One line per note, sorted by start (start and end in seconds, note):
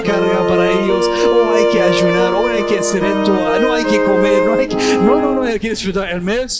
0.00 0.86 F3
0.00 2.98 F4
0.00 0.85 A4
0.00 0.87 D#5
0.86 1.71 A#3
0.86 3.82 A#4
0.86 2.98 D5
1.74 2.16 F3
2.16 2.55 A#3
2.55 2.97 G#3
2.98 3.41 G3
2.98 4.67 D#4
2.98 3.83 D#5
3.42 3.81 D#3
3.81 4.66 G#3
3.81 4.66 G#4
3.81 4.68 C5
4.66 5.52 G#2
4.66 5.53 C4
4.66 5.51 D#4
4.66 5.52 G#4